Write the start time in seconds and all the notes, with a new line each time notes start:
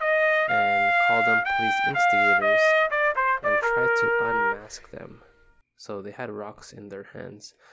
0.00 D#5
0.48 F5
1.45 G5
1.94 F5
2.41 D#5
2.90 D5
3.16 C5
3.43 D5
3.62 A#4